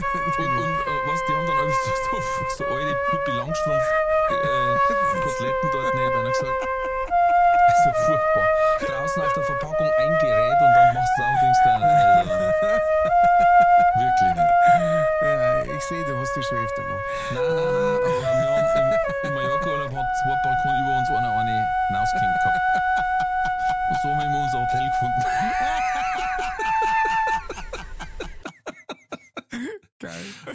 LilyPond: \new Staff \with { instrumentName = "flute" } { \time 4/4 \tempo 4 = 70 cis''4 c''2 cis''4 | dis''4 cis''4 c''2~ | c''16 f''4 dis''4 cis''4 dis''8.~ | dis''16 f''8 fis''16 gis''16 fis''8 f''8 dis''4 f''8.~ |
f''16 fis''8 f''8 dis''4 cis''4.~ cis''16~ | cis''16 b'4 e''4 cis''4 fis''8.~ | fis''1~ | fis''2. a''4 | }